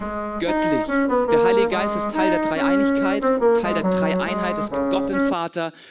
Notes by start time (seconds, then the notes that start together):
0.00 G#3
0.46 D#4
0.87 C#4
1.08 B3
1.26 A#3
1.70 G#3
2.13 D#4
2.55 C#4
3.21 C4
3.39 A#3
3.62 G#3
3.82 F#3
4.25 G#3
4.70 C#3
5.10 C#4